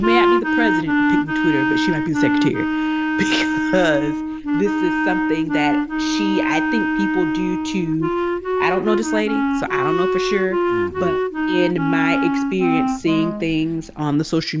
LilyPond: \new Staff \with { instrumentName = "clarinet" } { \time 4/4 \tempo 4 = 143 f'4 dis'4 d'4 dis'4~ | dis'4 d'4 dis'2~ | dis'2~ dis'8 d'8 dis'4~ | dis'4 d'4 dis'2~ |
dis'2. f'4 | fis'4 f'8 dis'8 cis'4 fis'4~ | fis'4 f'4 fis'4 dis'4 | cis'2 c'4 gis4 | }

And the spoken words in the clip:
may not be the president of Pick Me Twitter, but she might be the secretary because this is something that she, I think people do to, I don't know this lady, so I don't know for sure, mm-hmm. but in my experience seeing things on the social